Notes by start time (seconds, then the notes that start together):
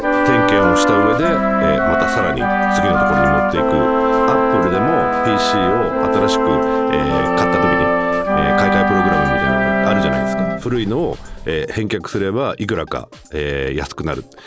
0.00 B3 D4 G4 D5
0.61 F4
1.18 G3 C4 E4 E5
1.77 A3 F#4
2.37 G3 B3 G4 D5
2.93 F4
3.53 A3 C4 E4 C5
4.69 G#3 B3 B4
5.88 A3 C4 C5
7.07 F3 A4 D5
8.25 G3 B3 G4
9.41 C3 G3 E5